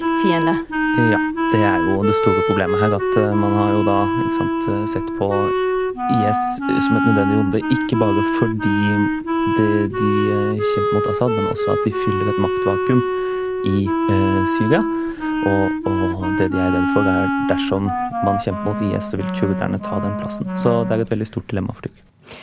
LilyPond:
\new Staff \with { instrumentName = "clarinet" } { \time 4/4 \tempo 4 = 91 e'4 dis'4 e'4 a'4 | gis'8 fis'8 e'2. | fis'4 b4 cis'4. dis'8 | e'4 dis'4 e'4 fis'4 |
gis'4 a'8 gis'8 fis'2~ | fis'4 e'2 dis'4 | e'8 dis'8 cis'2 b8 ais8 | gis4 fis4 gis4 fis4 | }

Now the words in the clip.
fiende? Ja, det er jo det store problemet her. At eh, man har jo da sant, eh, sett på IS som et nødvendig onde, ikke bare fordi det, de eh, kjemper mot Assad, men også at de fyller et maktvakuum i eh, Syria. Og, og, det de er redde for, er dersom man kjemper mot IS, så vil kurderne ta den plassen. Så det er et veldig stort dilemma for Tyrkia.